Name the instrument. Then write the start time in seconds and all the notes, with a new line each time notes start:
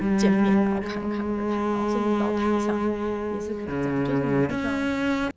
cello
0.00 G3
0.82 G#3
3.68 C#3
4.49 C#4